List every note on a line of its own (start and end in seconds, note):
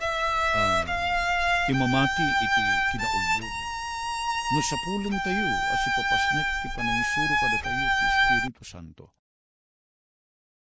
0.00 0.85 E5
0.86 1.71 F5
1.73 2.98 G5
2.98 3.40 A5
3.41 5.10 A#5
5.11 6.78 G5
6.78 7.62 G#5
7.63 8.48 G5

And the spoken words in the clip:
uh, ti mamati iti kinaulbod. No sapulan tayo, as ipapasnek ti panangisuro kada tayo ti Espiritu Santo.